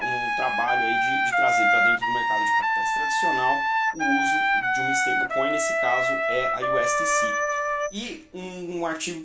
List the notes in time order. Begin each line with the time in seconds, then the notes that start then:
0.00 G#5
0.67 G5
1.32 F5
2.01 A#5
2.62 A5
3.99 G5
4.62 F#5
5.29 E5
6.61 D5